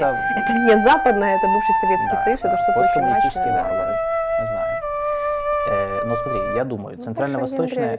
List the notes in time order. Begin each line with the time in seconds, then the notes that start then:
0.00 G5
1.19 A5
2.06 G5
2.41 F5
3.00 G5
3.34 F#5
3.62 E5
4.81 D5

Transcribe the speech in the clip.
Это... это не западное, это бывший Советский да, Союз, да. это что-то очень мрачное. варвары, да, мы знаем. Э, но смотри, я думаю, ну, центрально-восточная...